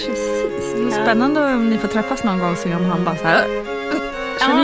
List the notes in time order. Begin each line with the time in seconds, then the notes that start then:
0.00 G#3 D#4 G#4 C5
0.48 C#3 F4 C#5
1.45 C#4 G#4 C#5 F5
1.94 C4
2.19 A#3 A#4
2.43 G#3
2.66 F#3 D#5
3.14 G#3 G#4 C5
3.63 C#4 C#5 F5
4.12 C4 A#4 F#5
4.37 A#3